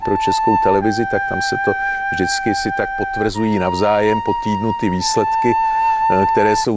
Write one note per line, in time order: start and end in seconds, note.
0.00 0.80 A5
0.80 3.30 G5
3.34 4.99 A#5
4.99 6.65 A5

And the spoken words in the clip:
pro českou televizi, tak tam se to vždycky si tak potvrzují navzájem po týdnu ty výsledky, eh, které jsou